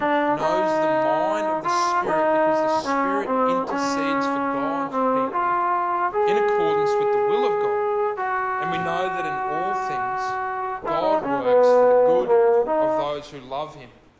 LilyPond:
\new Staff \with { instrumentName = "trombone" } { \time 4/4 \tempo 4 = 147 d'4 dis'2. | f'4 dis'2 cis'4 | c'4 cis'2. | c'4 f'2 gis'4~ |
gis'1 | fis'1~ | fis'2~ fis'8 e'8 dis'8 cis'8 | b2 ais4 dis'4 | }